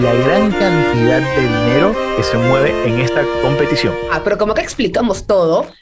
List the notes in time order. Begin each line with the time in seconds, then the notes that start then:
0.00 C4 G4 C5 D#5
0.50 D4 F4 A#4 F5
0.95 D#4 G5
1.22 C5
1.44 B3 D4 D5
1.91 C4 G4 C5 D#5
2.18 A#3
2.40 A3 F4 F5
2.64 D#5
2.87 A#3 A#4 D5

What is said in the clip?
la gran cantidad de dinero que se mueve en esta competición. Ah, pero como que explicamos todo,